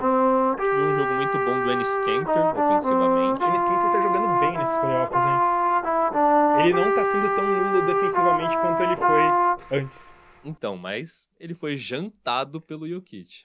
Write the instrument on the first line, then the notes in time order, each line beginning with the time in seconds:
trombone
0.00 C4
0.58 G4
2.26 D#4
2.55 D4
2.82 C4
3.39 F4
4.54 E4
5.12 F4
5.83 E4
6.12 D4
6.72 G4
8.14 F4
8.40 E4
9.01 F4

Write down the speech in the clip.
A gente viu um jogo muito bom do Ennis Kanter, ofensivamente. Enes Kanter tá jogando bem nesses playoffs, hein? Ele não tá sendo tão nulo defensivamente quanto ele foi antes. Então, mas ele foi jantado pelo Jokic.